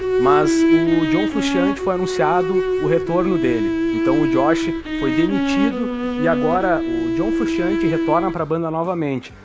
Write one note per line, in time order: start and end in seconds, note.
0.00 0.43 F#4
0.43 0.86 E4
0.86 1.30 D#4
1.31 1.75 C#4
1.76 3.06 F#4
3.06 4.82 E4
4.85 5.29 D#4
5.29 5.70 C#4
5.70 6.58 B3
6.59 8.36 E4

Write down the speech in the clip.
Mas o John Frusciante foi anunciado o retorno dele. Então o Josh foi demitido e agora o John Frusciante retorna para a banda novamente.